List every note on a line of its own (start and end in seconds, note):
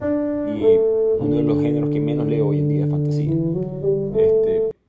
0.00 0.59 D4
0.61 1.20 A3
1.20 3.26 D3
3.26 3.53 E3
3.53 3.82 F#3
3.82 4.11 G3
4.13 4.71 A3